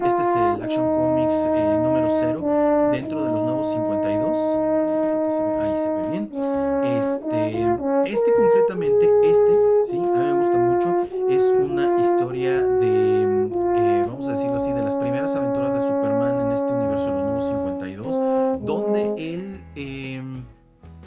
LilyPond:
\new Staff \with { instrumentName = "horn" } { \time 4/4 \tempo 4 = 100 f'4 dis'2. | d'4 dis'2.~ | dis'2~ dis'8 cis'4. | dis'8 f'8 cis'8 ais'4 gis'4.~ |
gis'8 f'2 fis'4 f'8~ | f'8 fis'2 f'4 cis'8~ | cis'1~ | cis'2 c'4 gis4 | }